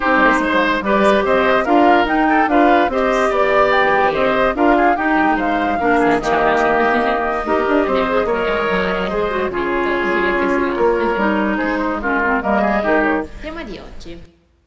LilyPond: <<
  \new Staff \with { instrumentName = "flute" } { \time 4/4 \tempo 4 = 145 c''2 d''4 dis''4 | f''4 g''4 f''4 dis''4 | d''4 g''4 dis''4 f''4 | g''4 f''2 dis''4~ |
dis''1~ | dis''2. cis''4~ | cis''1 | c''4 ais'4 dis''4. cis''8 | }
  \new Staff \with { instrumentName = "oboe" } { \time 4/4 g'4 c''4 b'4 c''4 | ais'4. a'8 b'4 c''4 | d''2 c''4 ais'8 gis'8 | g'4 c''4 ais'8 gis'8 g'4~ |
g'2 ais'4 c''4 | cis''2 c''4 gis'4~ | gis'2 ais'2 | gis'8 dis'8 f'4 ais'8 gis'8 g'4 | }
  \new Staff \with { instrumentName = "clarinet" } { \time 4/4 dis'2 g'2 | f'4 dis'4 f'4 g'4~ | g'2. f'4 | dis'2 d'4 ais4~ |
ais2 g'4. gis'8 | ais'2 gis'8 fis'8 f'4~ | f'2. dis'4~ | dis'4 cis'8 c'8 ais4 dis'4 | }
  \new Staff \with { instrumentName = "bassoon" } { \time 4/4 c'4 gis4 g4 c'4 | d'4 dis'4 d'4 c'4 | b2 c'4 d'4 | dis'4 gis4 ais4 dis4~ |
dis2 dis'8 d'8 c'4 | ais8 gis8 fis4 gis4 cis4~ | cis4 cis'4 ais4 g4 | gis2 g4 dis4 | }
>>